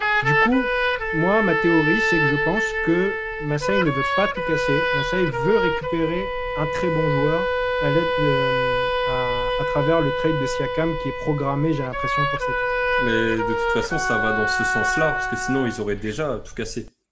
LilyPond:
\new Staff \with { instrumentName = "oboe" } { \time 4/4 \tempo 4 = 121 gis'8 a'8 b'4 a'2~ | a'2.~ a'16 b'8 cis''16~ | cis''8. b'2 ais'4 b'16~ | b'1~ |
b'1~ | b'1 | cis''4 b'2 ais'4 | fis'1 | }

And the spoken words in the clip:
Du coup, moi, ma théorie, c'est que je pense que Masai ne veut pas tout casser. Masai veut récupérer un très bon joueur à, à, à, travers le trade de Siakam qui est programmé, j'ai l'impression, pour cet été. Mais de toute façon, ça va dans ce sens-là, parce que sinon, ils auraient déjà tout cassé.